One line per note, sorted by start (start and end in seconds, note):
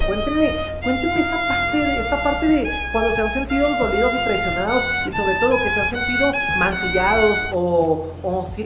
0.00 0.81 D#5
0.81 2.63 F5
2.63 3.45 G#5
3.49 4.66 F5
4.66 5.07 F#5
5.12 5.51 A5
5.51 5.92 G#5
5.94 6.33 F#5
6.33 6.71 G#5
6.71 7.53 F#5